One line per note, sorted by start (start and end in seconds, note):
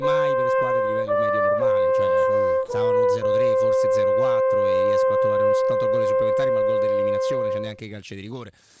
0.00 1.07 C5
1.07 1.59 D5
1.59 2.66 C5
2.69 3.20 B4
3.20 7.75 C5